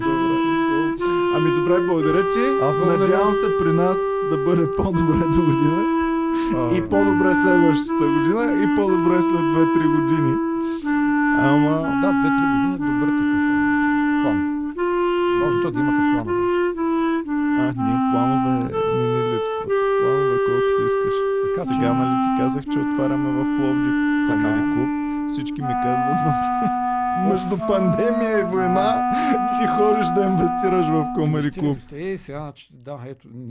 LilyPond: \new Staff \with { instrumentName = "clarinet" } { \time 4/4 \tempo 4 = 61 e'4 f'4 g'2~ | g'4 e'2 d'4 | e'8 d'8 e'2 d'4 | cis'4 d'2 f'4 |
d'8 f'8 e'8 d'8 c'4 a'4 | g'2 c'4 d'4~ | d'2 b2 | a4 b2. | }